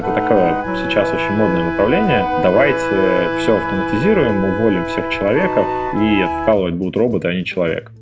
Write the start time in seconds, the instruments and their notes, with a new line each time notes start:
0.00 bassoon A3, clarinet D#4, oboe B4, flute F#5
0.33 bassoon G#3
0.61 bassoon F#3, clarinet E4, flute G#5
0.95 bassoon E3
1.87 bassoon B3, flute F#5
2.19 clarinet D#4
2.50 bassoon E3, clarinet E4, flute G#5
4.73 bassoon E4
5.31 bassoon D#4, clarinet F#4, flute A5
5.93 bassoon E4, clarinet E4, flute G#5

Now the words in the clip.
Это такое сейчас очень модное направление. Давайте все автоматизируем, уволим всех человеков и вкалывать будут роботы, а не человек.